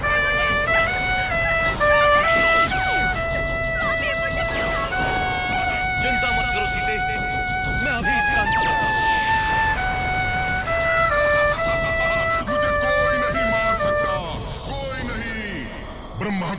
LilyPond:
\new Staff \with { instrumentName = "trumpet" } { \time 4/4 \tempo 4 = 135 d''4. e''8 fis''4 e''4 | d''4 e''4 fis''4 e''4~ | e''2. fis''4~ | fis''1~ |
fis''2 gis''4 a''4~ | a''2 fis''2 | e''4 d''4 e''2 | d''2 e''4 d''4 | }